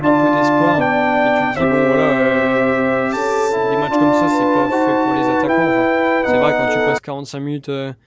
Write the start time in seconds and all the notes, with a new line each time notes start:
0.00 D4 F4 D5 A5
0.76 B3 D4 G5
1.54 C4 G4 C5 E5
3.12 C#4 A4 A5
3.51 E4
3.89 D4 F4 D5
4.30 B4
4.68 D#4 F#4 C5
5.08 B4
5.46 E4 G5
6.23 B3 D#4 F#5
6.64 A4